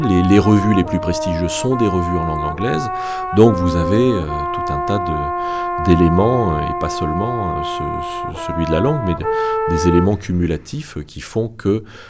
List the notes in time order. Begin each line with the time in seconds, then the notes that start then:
0.00 F#4
0.41 F4
0.84 D#4
1.70 F4
2.57 F#4
3.41 C4
4.27 F4
8.35 E4
9.23 A4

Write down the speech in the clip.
Les, revues les plus prestigieuses sont des revues en langue anglaise. Donc vous avez euh, tout un tas d'éléments, et pas seulement celui de la langue, mais des éléments cumulatifs qui font que